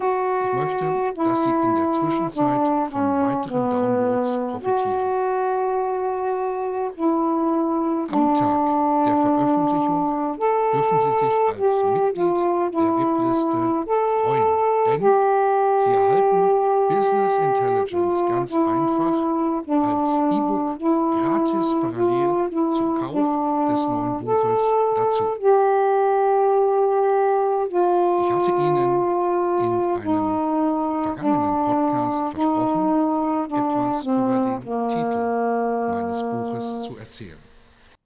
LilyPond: \new Staff \with { instrumentName = "saxophone" } { \time 4/4 \tempo 4 = 52 fis'4 e'4 d'8 cis'8 b4 | fis'2 e'4 d'4~ | d'4 a'4 g'8 f'8 e'4 | a'4 g'2~ g'8 f'8 |
e'4 d'4 e'4 f'8 e'8 | d'4 a'4 g'2 | f'2 dis'4 d'4 | dis'4 d'8 c'8 ais2 | }